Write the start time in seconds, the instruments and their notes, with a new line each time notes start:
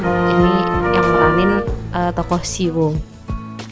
0.00 double bass F3, saxophone F4, trumpet A#4, oboe D#5
0.41 trumpet A4
0.81 double bass A#3, trumpet A#4, oboe D5